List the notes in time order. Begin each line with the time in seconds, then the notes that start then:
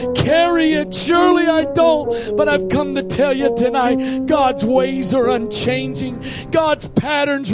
0.00 B3
0.25 C#4
0.70 F#3
1.13 D#4
1.60 C#4
1.79 B3
2.03 A#3
2.25 G#3
2.50 F#3
3.39 A#3
3.83 C4
4.30 C#4
4.74 F#3
5.22 G#3
5.63 C#3